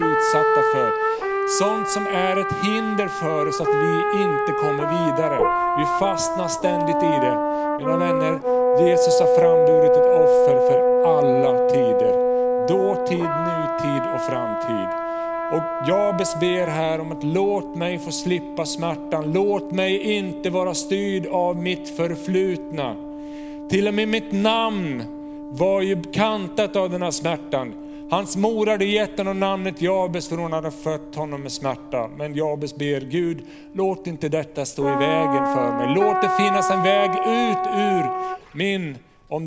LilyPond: \new Staff \with { instrumentName = "trombone" } { \time 4/4 \tempo 4 = 50 a'4 g'2 gis'4 | e'8 f'8 e'8 d'4 c'8 b4~ | b2. e'4~ | e'2 d'2~ |
d'1~ | d'1~ | d'1~ | d'4 cis'4 fis'2 | }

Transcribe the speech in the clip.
utsatta för. Sånt som är ett hinder för oss att vi inte kommer vidare. Vi fastnar ständigt i det. Mina vänner, Jesus har framburit ett offer för alla tider. Dåtid, nutid och framtid. Och Jabes ber här om att låt mig få slippa smärtan, låt mig inte vara styrd av mitt förflutna. Till och med mitt namn var ju kantat av den här smärtan. Hans mor hade gett honom namnet Jabes för hon hade fött honom med smärta. Men Jabes ber Gud, låt inte detta stå i vägen för mig. Låt det finnas en väg ut ur min, om